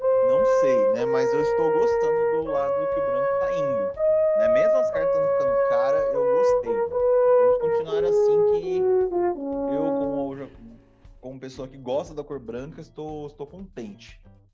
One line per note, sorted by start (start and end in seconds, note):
0.00 0.98 C5
0.98 2.45 A#4
2.45 3.93 C#5
3.96 4.93 D#5
4.93 6.14 C#5
6.14 6.63 B4
6.65 6.90 A#4
6.91 7.60 B4
7.60 7.84 A#4
7.88 8.62 G#4
8.62 9.10 F#4
9.10 9.34 F4
9.34 10.33 C#4